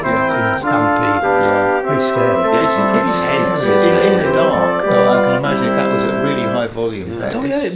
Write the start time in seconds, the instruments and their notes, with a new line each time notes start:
0.00 bassoon C4, trombone E4, trumpet C5, clarinet G5
0.30 trumpet A#4
0.61 bassoon D4, trombone F4, trumpet A4, clarinet F5
1.22 bassoon B3, trombone D4, trumpet G4
1.81 bassoon C4, trombone C4, clarinet E5
2.12 bassoon B3
2.42 bassoon A3, trumpet A4
2.74 bassoon G3
3.02 bassoon F3, clarinet D5
3.62 bassoon G3, trombone B3, trumpet G4
3.92 bassoon F3
4.21 bassoon E3, trombone C4, clarinet C5
4.51 bassoon F3, trumpet A4, clarinet D5
4.82 bassoon G3, trombone B3, trumpet G4
5.12 trumpet F4
5.40 bassoon C3, trombone G3, trumpet E4, clarinet C5